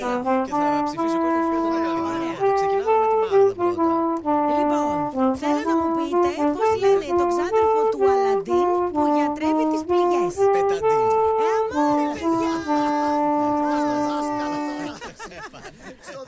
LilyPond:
\new Staff \with { instrumentName = "saxophone" } { \time 4/4 \tempo 4 = 128 b8 c'8 d'4 e'2~ | e'4 g'4 a'4 g'8 f'8 | e'4 d'2 c'8 d'8 | e'4 f'8 d'8 a'8 g'8 f'4 |
a'4 g'4 f'4 d'4 | dis'4 f'4 g'4 a'4~ | a'4 d'4 e'4 d'4~ | d'1 | }